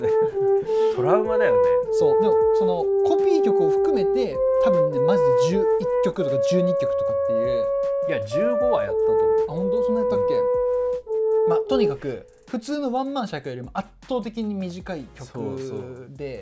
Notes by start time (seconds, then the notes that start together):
0.00 A4
0.32 G4
0.65 A4
0.94 F#4
1.24 B4
1.84 A4
2.76 G4
4.31 C5
4.90 B4
5.52 A4
5.81 B4
6.16 C#5
8.30 D5
8.88 A4
9.50 B4
11.06 A4
11.66 G#4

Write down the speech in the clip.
ねトラウマだよね。そう。でもそのコピー曲を含めて多分ねマジで11曲とか12曲とかっていう。いや15はやったと思う。あ本当？そんなやったっけ、まあとにかく普通のワンマン尺よりも圧倒的に短い曲で。